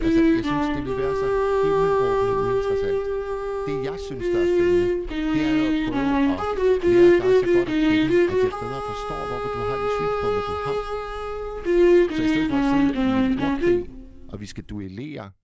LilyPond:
\new Staff \with { instrumentName = "viola" } { \time 4/4 \tempo 4 = 139 e'4 d'4 g'2~ | g'1~ | g'4.~ g'16 f'2 dis'16~ | dis'4.~ dis'16 cis'4 gis'8 fis'8 f'16~ |
f'8. fis'8 f'8 dis'4 f'8 fis'8 gis'16~ | gis'1~ | gis'2. f'4 | dis'4 cis'4 c'4 cis'8 f'8 | }